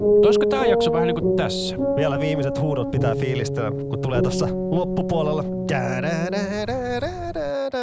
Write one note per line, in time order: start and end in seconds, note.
0.00 0.59 G#3
0.59 1.18 A#3
1.21 1.78 F#3
1.78 2.95 C#4
2.96 4.13 C#3
4.14 6.50 F#3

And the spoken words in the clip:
Mutta olisiko tämä jakso vähän niin kuin tässä? Vielä viimeiset huudot pitää fiilistellä, kun tulee tuossa loppupuolella.